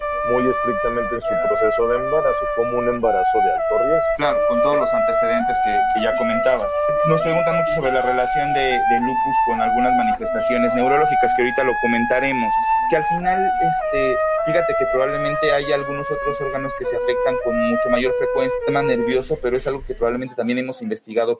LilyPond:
\new Staff \with { instrumentName = "flute" } { \time 4/4 \tempo 4 = 100 d''2 e''4 d''4~ | d''4 fis''4 e''4 d''4 | e''4 fis''4 e''4 d''4 | e''4 fis''4. g''8 a''4 |
fis''4 e''4 fis''4 gis''4~ | gis''8 a''4 gis''8 fis''4 dis''4 | e''4 dis''4 cis''2 | b'4 dis''4 b'4 ais'4 | }